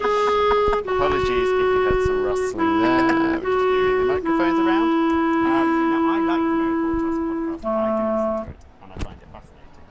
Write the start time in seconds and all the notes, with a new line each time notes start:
0.00 G#4
0.84 F#4
2.55 E4
3.40 F#4
4.21 E4
7.59 A3